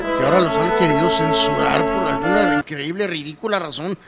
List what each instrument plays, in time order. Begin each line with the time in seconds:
0.00 bassoon G#3, cello E4, saxophone B4, clarinet E5
0.28 cello D4
0.43 bassoon A3, cello C#4, saxophone A4
0.67 cello B3
0.91 cello C#4
2.21 cello D4, bassoon D4, clarinet F5